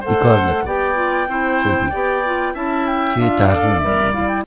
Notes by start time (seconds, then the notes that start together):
0.00 A3 A4 C5 F#5
0.65 B3 G4 D5 G5
0.95 F4
1.27 C4 E4 C5
1.89 B3 G4 D5
2.25 F4
2.54 C#4 E4 E5 A5
2.86 G5
3.17 D4 F4 F5
3.48 A4 D5
3.79 G3 A#4 E5
4.13 E4 F5
4.28 G5